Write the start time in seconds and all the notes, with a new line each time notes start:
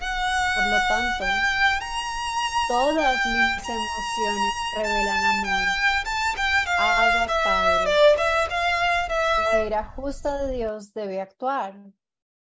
0.00 F#5
1.20 G5
1.80 A#5
2.98 G5
3.63 A#5
4.83 A5
5.44 G5
6.04 A5
6.36 G5
6.66 F5
7.28 E5
7.85 D5
8.17 E5
8.50 F5
9.08 E5